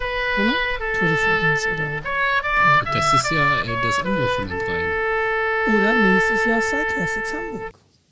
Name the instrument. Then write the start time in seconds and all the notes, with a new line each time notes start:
oboe
0.00 B4
0.79 A4
2.04 C#5
2.42 D5
2.85 E5
3.23 D5
3.66 C#5
4.04 B4
4.49 A4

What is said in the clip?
So, ne? Tour de France oder keine Ahnung. Das ist ja äh, das andere von den dreien. Oder nächstes Jahr Cyclassics Hamburg.